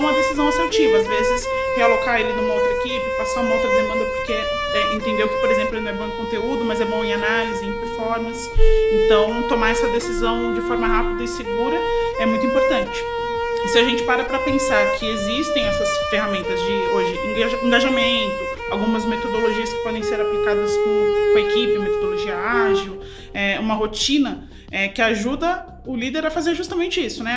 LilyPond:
\new Staff \with { instrumentName = "violin" } { \time 4/4 \tempo 4 = 84 c''8 b'8 a'8 b'8 c''4 b'4 | c''2 d''4 c''4 | ais'1 | a'4 ais'4 f'2 |
ais'4 c''4 ais'2 | c''4 d''2 ais'4 | c''2 ais'2 | gis'2.~ gis'8 g'8 | }